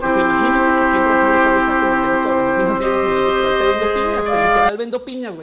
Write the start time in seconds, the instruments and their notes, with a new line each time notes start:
0.00 bassoon C4, clarinet E4, oboe G4, flute C5
2.80 clarinet G4, oboe C5, flute D#5
3.77 bassoon G#3, clarinet G#4
4.25 oboe D5, flute F5